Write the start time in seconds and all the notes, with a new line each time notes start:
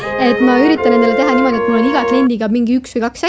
0.00 G#3 G#4 C5 D#5
0.38 F#4 A#4
0.76 A3 F4 C5 F5
1.52 A#3 A#4 C#5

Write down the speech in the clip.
et ma üritan endale teha niimoodi, et mul on iga kliendiga mingi üks või kaks